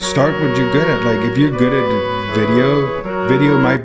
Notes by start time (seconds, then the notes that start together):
0.00 F#3 F#4 A#4 C#5
1.50 B3 B4 D5
1.91 C#5
2.26 E3 G#4
3.02 F#3 F#4 A#4
3.42 E4